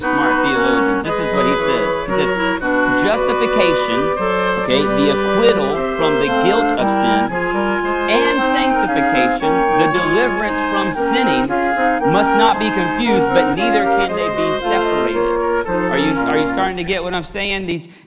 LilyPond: <<
  \new Staff \with { instrumentName = "flute" } { \time 4/4 \tempo 4 = 115 b'4 cis''4 dis''4 cis''4~ | cis''4 b'4 d''2~ | d''2. e''4 | f''4 g''4 gis''2 |
g''4 f''4 g''4 gis''4~ | gis''4 g''4 f''4 g''4 | gis''4 fis''4 f''4 dis''4 | f''8 dis''8 cis''4 c''8 ais'4. | }
  \new Staff \with { instrumentName = "oboe" } { \time 4/4 fis'2 b'2 | ais'4 fis'4 b'2 | c''4 b'2 c''4~ | c''4 ais'4 gis'8 ais'8 c''4~ |
c''8. ais'16 gis'4 cis''2 | c''4 ais'4 gis'4 ais'4 | c''4 ais'4 gis'8 ais'8 c''4~ | c''4. ais'8 a'4 f'4 | }
  \new Staff \with { instrumentName = "clarinet" } { \time 4/4 dis'4 cis'4 gis'2 | fis'8 e'8 d'4 fis'4. g'8 | a'4 g'2. | c'8 d'8 e'4 f'2 |
dis'2 cis'8 dis'8 f'4 | dis'4 cis'8 dis'8 f'8 dis'8 cis'4 | dis'4 cis'8 dis'8 f'8 g'8 gis'8 fis'8 | f'2 dis'8 cis'4. | }
  \new Staff \with { instrumentName = "bassoon" } { \time 4/4 b4 ais4 gis8 fis8 e4 | fis4 b,4 b2 | fis4 g2 c'8 ais8 | a4 g4 f8 g8 gis8 ais8 |
c'4 cis'8 c'8 ais4 gis4~ | gis4 ais8 c'8 cis'8 c'8 ais4 | gis4 ais8 c'8 cis'4 gis4 | a4 ais4 f4 ais,4 | }
>>